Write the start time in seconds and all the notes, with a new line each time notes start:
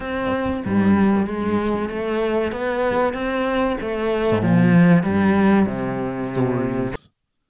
0.00 C4
0.65 G3
1.27 G#3
1.89 A3
2.52 B3
3.13 C4
3.80 A3
4.42 F3
5.03 G3
5.66 C3